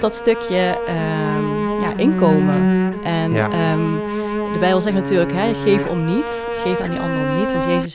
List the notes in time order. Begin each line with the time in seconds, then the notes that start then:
0.00 A#3
0.97 G#3
1.94 F#3
2.92 G#3
4.88 C#3
5.87 A#3
6.87 C4